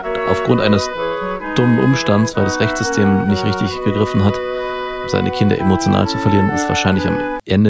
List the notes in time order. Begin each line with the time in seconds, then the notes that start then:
0.00 A#3 F#4 C#5 E5
0.48 B3 B4 D#5
0.94 E3 G#4 C#5
1.20 F#3
1.39 G#3 D#4 G#4 B4
1.86 E3 E4
2.32 B3 D#4 F#4 D#5
2.59 E5
2.80 A#3 C#4 F#5
3.27 F#3 F#4 A#4
3.68 B3 B4 D#5
5.09 F#5
5.55 E4 G5
6.02 C#4 A4 A5
6.46 D4 F#5
6.92 B3 B4 G#5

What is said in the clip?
aufgrund eines dummen Umstands, weil das Rechtssystem nicht richtig gegriffen hat, seine Kinder emotional zu verlieren, ist wahrscheinlich am Ende